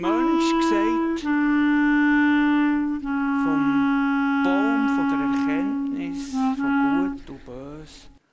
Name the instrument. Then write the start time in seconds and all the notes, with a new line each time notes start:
clarinet
0.00 E4
1.22 D4
3.01 C#4
6.29 C4
6.55 C#4